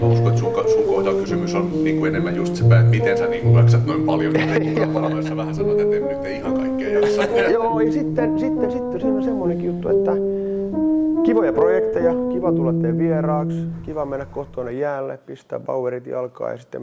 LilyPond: \new Staff \with { instrumentName = "tuba" } { \time 4/4 \tempo 4 = 140 ais,4 ais8 a8 g4 f4 | dis4 f4 ais,4 ais4 | ais,4 dis2.~ | dis4 gis4 cis'4 c'4 |
gis4 ais4 dis4 dis'4 | b4 c'4 f4 g4~ | g4 dis'4 e'4 a4 | b4 e2. | }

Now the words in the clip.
Mä uskon, että sun, sun kohdalla kysymys on niin kuin enemmän just se, että miten sä niin kuin jaksat noin paljon. Varmaan sä vähän sanot, että nyt ei ihan kaikkea jaksa. Joo, ja sitten, sitten, sitten siinä on semmoinenkin juttu, että kivoja projekteja, kiva tulla teidän vieraaksi, kiva mennä kohtuunne jäälle, pistää Bauerit jalkaa ja sitten